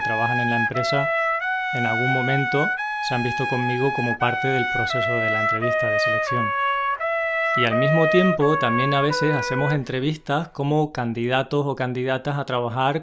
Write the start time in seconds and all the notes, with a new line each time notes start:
0.00 G#5
0.73 E5
1.40 F#5
2.77 G#5
4.20 F#5
4.89 E5
5.60 D#5
6.26 C#5
6.99 E5
7.70 D#5
8.40 C#5
9.09 B4